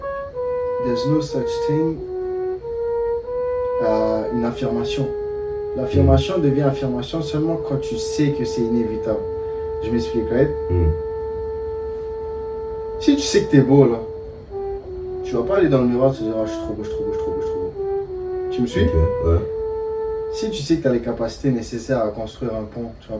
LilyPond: \new Staff \with { instrumentName = "horn" } { \time 4/4 \tempo 4 = 93 cis''8 b'4. ais'4 fis'4 | ais'4 b'4. a'8 gis'4~ | gis'2. a'4~ | a'1~ |
a'1~ | a'2~ a'8 g'8 fis'4~ | fis'4 e'4 a'4. g'8 | fis'4 b'4 a'2 | }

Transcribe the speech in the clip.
There's no such thing euh, une affirmation. L'affirmation Mm. devient affirmation seulement quand tu sais que c'est inévitable. Je m'explique, right? Hmm. Si tu sais que t'es beau là, tu vas pas aller dans le miroir et te dire oh, je suis trop beau, je suis trop beau, je suis trop beau, je suis trop beau. Tu me suis? Ouais. Si tu sais que tu as les capacités nécessaires à construire un pont, tu vas